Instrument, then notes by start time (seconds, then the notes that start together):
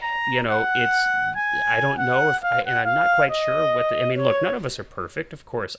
clarinet
0.00 A#5
0.48 F#5
1.34 G#5
1.96 F#5
2.41 F5
2.65 F#5
2.84 F5
3.28 D#5
4.15 C#5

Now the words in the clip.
you know it's i don't know if i and i'm not quite sure what the i mean look none of us are perfect of course.